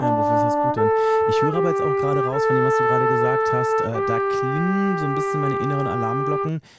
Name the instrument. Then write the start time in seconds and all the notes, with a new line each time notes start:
trombone
0.00 D4
0.76 A4
1.53 G4
2.32 A4
3.93 G4